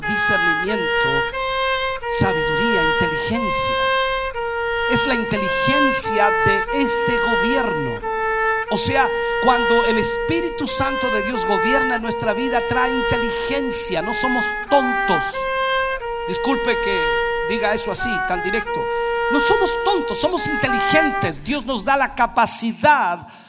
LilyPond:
\new Staff \with { instrumentName = "oboe" } { \time 4/4 \tempo 4 = 90 gis'4 ais'4 c''4 ais'4~ | ais'4 c''4. ais'4. | c''4 a'4 ais'2 | a'4 ais'2. |
c''4 a'4 ais'2~ | ais'4 gis'4 g'4 c''4 | ais'2. fis'8 gis'8 | ais'2~ ais'8 gis'8 g'4 | }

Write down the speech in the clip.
discernimiento, sabiduría, inteligencia. Es la inteligencia de este gobierno. O sea, cuando el Espíritu Santo de Dios gobierna nuestra vida, trae inteligencia, no somos tontos. Disculpe que diga eso así, tan directo. No somos tontos, somos inteligentes. Dios nos da la capacidad,